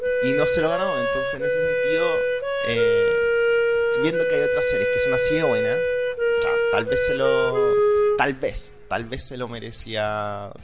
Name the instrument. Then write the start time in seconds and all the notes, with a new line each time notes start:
clarinet
0.00 B4
0.68 C#5
1.39 B4
2.41 C#5
2.75 A#4
4.11 B4
6.16 A#4
6.85 B4
7.20 A#4
7.52 G#4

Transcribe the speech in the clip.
y no se lo ganó. Entonces, en ese sentido, viendo que hay otras series que son así de buenas, ta- tal vez se lo. Tal vez, tal vez se lo merecía.